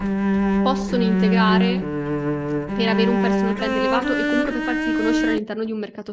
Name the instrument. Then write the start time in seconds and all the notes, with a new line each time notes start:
cello
0.00 G3
0.91 F#3
1.81 D3
2.67 G3
3.58 C4
4.02 D4
4.49 D#4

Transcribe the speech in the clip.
possono integrare per avere un personal brand elevato e comunque per farsi riconoscere all'interno di un mercato